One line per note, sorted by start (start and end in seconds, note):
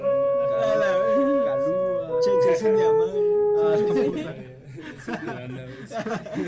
0.00 2.07 C#5
2.08 2.60 B4
2.60 3.11 A4
3.11 4.14 G#4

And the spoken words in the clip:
Rana. A la vez. Calúa. Cheche sin llamar. eh. Ah, la.